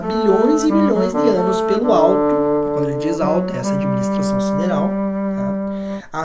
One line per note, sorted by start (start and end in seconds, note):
0.02 0.69 A3
0.69 0.91 G3
0.94 1.13 F#3
1.13 1.35 D3
1.35 1.81 A3
1.81 3.18 D3
3.20 3.62 F#3
3.62 6.01 G3